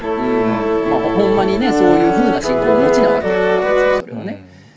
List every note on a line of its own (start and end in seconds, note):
0.00 0.80 A3
0.00 1.61 E4
0.00 2.41 A4
0.00 1.59 C#5
0.81 1.61 A2
1.59 2.42 D3
1.59 2.01 D4
1.59 2.39 F#5
2.02 2.42 C#4
2.41 3.22 E3
2.41 3.21 B3
2.41 3.21 G#4
2.41 3.21 E5
3.21 3.63 F#3
3.21 4.00 F#4
3.21 3.62 A4
3.21 4.00 D5
3.62 4.00 G#3
3.62 4.00 B4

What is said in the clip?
うん。まあほほんまにね、うん。そういう風な信仰をお持ちなわけやから別にそれはね、